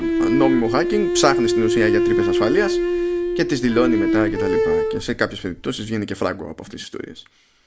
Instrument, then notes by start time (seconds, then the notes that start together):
viola
0.00 E4
0.63 F4
3.68 E4
4.34 A4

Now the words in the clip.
νόμιμο hacking, ψάχνει στην ουσία για τρύπες ασφαλείας και τις δηλώνει μετά και τα λοιπά. Και σε κάποιες περιπτώσεις βγαίνει και φράγκο από αυτές τις ιστορίες.